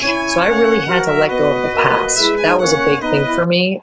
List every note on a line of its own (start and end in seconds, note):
0.00 0.44 C#4
0.00 0.45 E4
0.00 0.86 C#5
0.00 0.41 G#5
0.41 0.86 A#3
0.41 0.87 C#4
0.41 1.06 F#5
0.86 1.30 F#3
0.86 2.16 F#4
0.86 1.27 A#4
1.07 1.28 E5
1.27 1.73 B3
1.27 2.57 B4
1.27 2.15 D#5
1.73 2.16 A#3
2.15 2.59 G#3
2.15 2.38 E4
2.15 2.36 E5
2.37 2.60 D#4
2.37 2.59 G#5
2.59 3.01 A#3
2.59 3.00 C#4
2.59 3.01 C#5
2.59 3.00 F#5
3.00 3.44 B3
3.00 3.22 D#4
3.00 3.44 B4
3.00 3.43 D#5
3.23 3.45 E4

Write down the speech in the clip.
So I really had to let go of the past. That was a big thing for me.